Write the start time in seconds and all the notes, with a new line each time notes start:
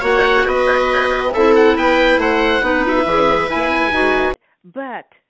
0.00 A#3 F#4 C#5 F#5
0.46 B3 B4 D#5
1.33 C4 E4 A4 E5
1.55 F#5
1.76 B3 B4 G5
2.17 A3 C5 F#5
2.61 B3 D#4 B4
2.87 E5
3.05 E3 G#4
3.48 E4 G#5
3.91 D#4 F#4